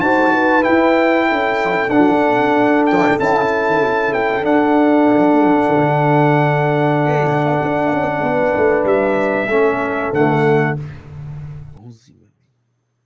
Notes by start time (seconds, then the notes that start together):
0.00 D#4 F#4 C5 A5
0.32 B4
0.62 E4 G5
0.68 E4
1.28 C#4 A4
1.88 D4 F#5
2.86 G5
3.19 C#4 E4 A5
4.13 G5
4.42 D4 F#5
5.69 D3
7.61 D4
7.93 C#4
8.22 B3 B4
8.57 A3
8.84 G3 E5
9.47 A3 C#4 A4
10.12 D3 A3 F#5